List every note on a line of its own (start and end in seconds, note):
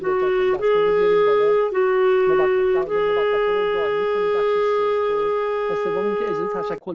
0.00 0.57 F#4
0.58 1.71 G#4
1.71 2.84 F#4
2.86 6.78 G#4